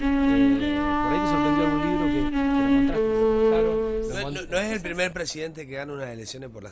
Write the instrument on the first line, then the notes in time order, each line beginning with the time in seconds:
viola
0.00 C#4
0.60 D4
2.32 C#4
2.93 A3